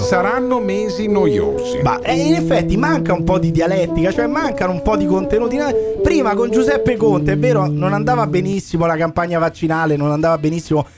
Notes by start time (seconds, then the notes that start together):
0.00 B3
1.05 G#3
1.53 B3
2.07 E3
3.87 E4
4.14 D4
4.41 C#4
4.90 D4
5.19 C#4
5.42 B3
5.69 A3
5.96 G3
6.48 A3
6.99 D3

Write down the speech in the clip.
Saranno mesi noiosi. Ma eh, in effetti manca un po' di dialettica, cioè mancano un po' di contenuti. Prima con Giuseppe Conte, è vero, non andava benissimo la campagna vaccinale, non andava benissimo